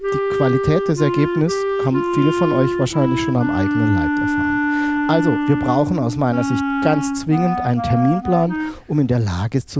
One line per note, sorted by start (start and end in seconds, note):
0.00 0.94 G4
0.94 1.42 F4
1.45 1.91 G4
1.91 2.87 F4
2.90 3.36 E4
3.36 6.26 D4
6.28 7.24 C#4
7.28 7.74 B3
7.74 8.21 A#3
8.21 8.45 B3
8.46 8.70 D#4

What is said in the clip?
die Qualität des Ergebnisses haben viele von euch wahrscheinlich schon am eigenen Leib erfahren. Also, wir brauchen aus meiner Sicht ganz zwingend einen Terminplan, um in der Lage zu